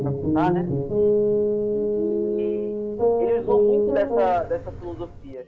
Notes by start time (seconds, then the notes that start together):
0.00 C#3
0.23 D#3
0.44 F3
0.69 C#3
0.89 G#3
2.99 A#3
3.46 G#3
3.88 C#4
4.09 A#3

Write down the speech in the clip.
para contar, né? Uhum. E ele usou muito dessa, dessa filosofia.